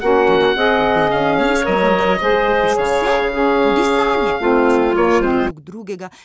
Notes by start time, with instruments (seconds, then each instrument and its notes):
0.00 bassoon A#3, saxophone C#4, clarinet F#4, oboe F#5
0.55 bassoon C4, saxophone G#4, clarinet D#5
1.10 bassoon C#4, oboe F5
1.37 clarinet C#5
1.62 bassoon F#3, saxophone A#4, oboe D#5
2.20 bassoon G#3, saxophone G#4, clarinet C5
2.75 bassoon C#3, clarinet C#5, oboe F5
3.31 saxophone C#4, clarinet G#4
4.39 bassoon A3, saxophone C4, clarinet F4
4.95 bassoon A#3, saxophone A#3, oboe C#5
5.21 bassoon G#3, saxophone C4, oboe C5